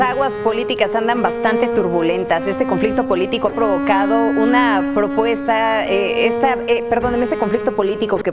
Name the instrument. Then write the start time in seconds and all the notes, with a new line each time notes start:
double bass
0.00 G#3
1.16 A#3
2.32 C4
3.50 C#4
5.84 A#3
7.03 G#3